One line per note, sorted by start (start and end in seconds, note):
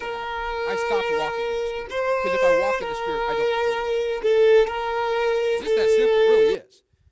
0.00 1.87 A#4
1.90 2.80 C5
2.80 4.21 A#4
4.22 4.67 A4
4.67 5.61 A#4
5.65 6.55 A4